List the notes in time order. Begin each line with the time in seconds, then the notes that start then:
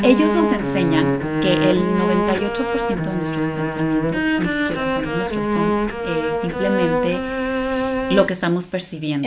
0.00 G#3
0.61 C#3
1.21 D#3
1.76 G#3
2.38 A#3
2.98 D#3
4.13 D#4
4.44 D4
4.74 C4
5.04 A#3
5.30 G#3
5.90 A#3
6.52 B3
7.11 C4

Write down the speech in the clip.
Ellos nos enseñan que el 98% de nuestros pensamientos ni siquiera son nuestros, son eh, simplemente lo que estamos percibiendo.